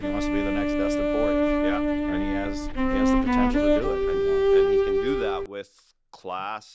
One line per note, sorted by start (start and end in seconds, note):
0.01 2.74 D4
2.75 3.26 C4
3.26 3.53 B3
3.53 3.81 D4
3.82 5.45 G4